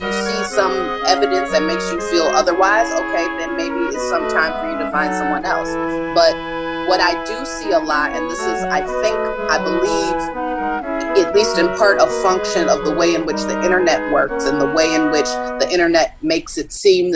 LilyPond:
<<
  \new Staff \with { instrumentName = "flute" } { \time 4/4 \tempo 4 = 122 fis''2 f''4 dis''4~ | dis''4 cis''2. | dis''4 e''4 fis''4 gis''4~ | gis''1~ |
gis''4 fis''4 dis''4 e''8 dis''8 | gis''4 fis''4 e''2 | dis''2 cis''4 dis''4 | b'4 cis''4 dis''2 | }
  \new Staff \with { instrumentName = "oboe" } { \time 4/4 dis''8 cis''8 dis''4. cis''4. | c''4 gis'2~ gis'8 ais'8 | b'2 a'4 gis'8 a'8 | b'1 |
cis''2 b'2~ | b'4. ais'8 gis'4 ais'4 | b'2. ais'4 | gis'4 fis'2. | }
  \new Staff \with { instrumentName = "clarinet" } { \time 4/4 ais'4 gis'2 ais'4 | gis'8 fis'8 e'2. | fis'4 b8 cis'8 dis'4 e'4~ | e'1~ |
e'4 fis'2 gis'8 fis'8 | e'4 dis'4 e'4 fis'4~ | fis'4 gis'2 dis'4~ | dis'4 cis'4 b2 | }
  \new Staff \with { instrumentName = "bassoon" } { \time 4/4 g4 c'4 cis'4 fis4 | gis4 cis2 cis'4 | b8 a8 gis4 fis4 e4~ | e2 e'4. dis'8 |
cis'8 b8 a8 fis8 b8 a8 gis8 fis8 | e4 b8 gis8 cis'8 b8 ais8 fis8 | b8 ais8 gis8 fis8 f4 g4 | gis4 ais4 b2 | }
>>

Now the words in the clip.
you see some evidence that makes you feel otherwise okay then maybe it's some time for you to find someone else. But what i do see a lot and this is i think i believe at least in part a function of the way in which the internet works and the way in which the internet makes it seem